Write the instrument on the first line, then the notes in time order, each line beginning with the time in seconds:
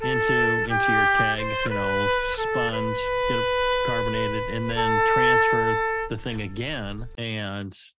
oboe
0.00 A4
0.69 G4
1.37 C5
1.69 B4
2.37 A4
2.72 B4
4.75 A4